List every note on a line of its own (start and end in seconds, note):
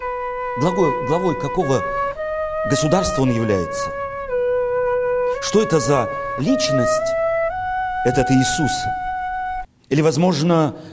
0.00 1.59 B4
1.60 2.13 C#5
2.15 3.22 D#5
3.24 4.29 C#5
4.29 5.33 B4
5.33 6.40 C#5
6.45 6.98 D#5
6.98 7.49 E5
7.49 9.63 F#5